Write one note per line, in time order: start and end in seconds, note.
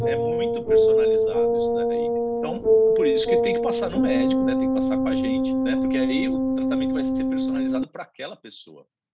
0.00 0.65 A#3
0.67 1.32 A3
1.32 2.62 A#3
2.63 3.25 A3
3.25 3.90 A#3
3.94 7.83 C4